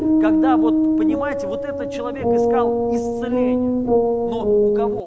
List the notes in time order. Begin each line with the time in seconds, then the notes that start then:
0.00 D#4
1.08 C#4
2.21 A#3
3.30 B3
3.87 A#3
4.40 G#3